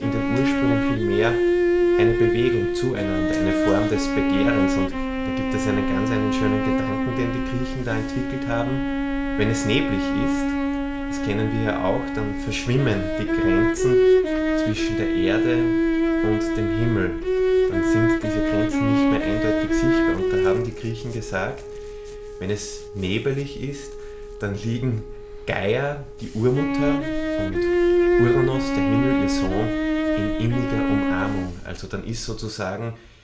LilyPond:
\new Staff \with { instrumentName = "viola" } { \time 4/4 \tempo 4 = 61 cis'4 f'2 dis'4 | cis'4 c'2. | cis'1~ | cis'4 dis'8 e'8 fis'8 dis'8 e'4~ |
e'4. fis'8 e'8 dis'8 cis'8 dis'8 | e'8 fis'8 gis'2.~ | gis'2. cis'8 dis'8 | f'4 cis'4 dis'4 cis'4 | }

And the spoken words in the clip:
in den Ursprüngen vielmehr eine Bewegung zueinander, eine Form des Begehrens und da gibt es einen ganz einen schönen Gedanken, den die Griechen da entwickelt haben. Wenn es neblig ist, das kennen wir ja auch, dann verschwimmen die Grenzen zwischen der Erde und dem Himmel. Dann sind diese Grenzen nicht mehr eindeutig sichtbar. Und da haben die Griechen gesagt, wenn es nebelig ist, dann liegen Gaia, die Urmutter, und Uranus, der Himmel, ihr Sohn, in inniger Umarmung. Also dann ist sozusagen